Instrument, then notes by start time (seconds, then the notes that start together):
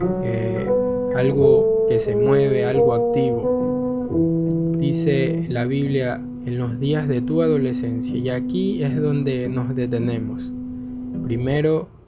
tuba
0.00 F#3
0.66 B3
1.39 A3
2.05 G#3
2.74 A#3
3.42 B3
4.10 E3
5.46 B3